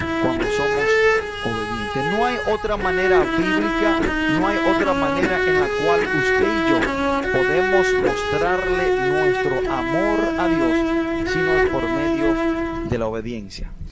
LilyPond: \new Staff \with { instrumentName = "cello" } { \time 4/4 \tempo 4 = 149 e'4 gis'4 a'4 gis'4~ | gis'2. fis'4 | e'8 dis'8 e'4 dis'4 e'4 | cis'4 fis'4 gis'4 fis'4 |
e'4 cis'4 fis'2 | gis'4 fis'2. | e'1 | fis'4 e'2. | }